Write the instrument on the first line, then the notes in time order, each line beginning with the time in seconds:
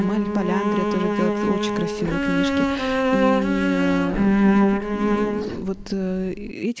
cello
0.00 G#3
2.10 C#4
2.78 C4
3.42 C#4
4.16 G3
4.80 G#3